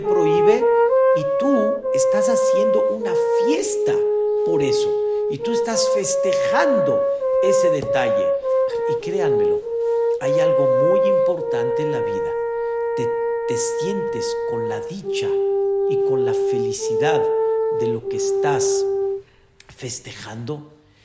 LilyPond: \new Staff \with { instrumentName = "horn" } { \time 4/4 \tempo 4 = 100 gis'4 ais'8 c''8 cis''4 c''4~ | c''4 ais'4 gis'2~ | gis'4 ais'8 c''8 cis''2 | c''4 cis''4 c''8 ais'8 gis'4 |
ais'4 c''2 ais'4~ | ais'1~ | ais'4 g'2. | a'2 g'2 | }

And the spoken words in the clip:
prohíbe y tú estás haciendo una fiesta por eso y tú estás festejando ese detalle. Y créanmelo, hay algo muy importante en la vida. Te, te sientes con la dicha y con la felicidad de lo que estás festejando